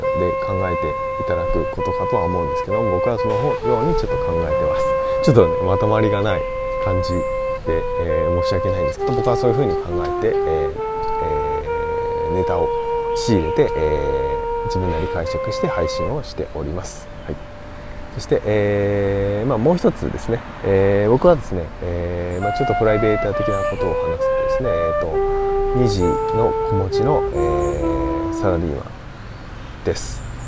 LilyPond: \new Staff \with { instrumentName = "saxophone" } { \time 4/4 \tempo 4 = 67 c''2 b'4 c''8 b'8 | a'8 b'8 c''4 b'4 c''4~ | c''8 b'8 c''4 g'4 f'8 g'8 | a'4 ais'2.~ |
ais'4 c''4 d''2~ | d''1~ | d''4 f''8 e''8 d''8 b'8 c''8 d''8 | g'4 a'4 g'8 f'8 e'4 | }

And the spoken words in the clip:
で考えていただくことかとは思うんですけど僕はそのようにちょっと考えてます。ちょっとねまとまりがない感じで、えー申し訳ないんですけど僕はそういうふうに考えて、えーえーネタを仕入れて、え自分なり解釈して配信をしております、そして、えーまあ、もう一つですね、えー、僕はですね、えーまあ、ちょっとプライベート的なことを話すとですね、えーと、2児の子持ちの、えー、サラリーマン です。